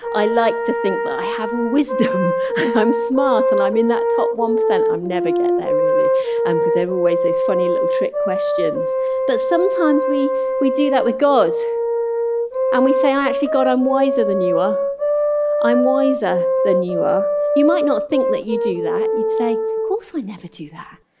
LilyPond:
\new Staff \with { instrumentName = "horn" } { \time 4/4 \tempo 4 = 96 ais'2. c''4 | ais'4 c''4 ais'4 a'4 | f'4 c''4 ais'4 c''4~ | c''4 d''4 c''2~ |
c''2 ais'2 | c''4 cis''8 dis''8 cis''2 | d''2 c''4 d''4~ | d''4 c''8 ais'8 a'2 | }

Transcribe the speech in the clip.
I like to think that i have all wisdom and i'm smart and i'm in that top 1% i'm never get there really because um, there are always those funny little trick questions. But sometimes we we do that with God. And we say, actually, God, I'm wiser than you are. I'm wiser than you are. You might not think that you do that. You'd say, Of course, I never do that.